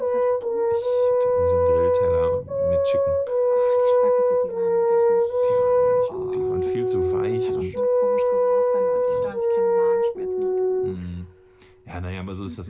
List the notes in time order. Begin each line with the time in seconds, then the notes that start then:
0.00 B4
0.42 A#4
0.81 B4
2.47 C#5
3.27 B4
4.48 A#4
5.29 B4
6.11 F#4
7.73 B4
9.33 A#4
10.15 F#4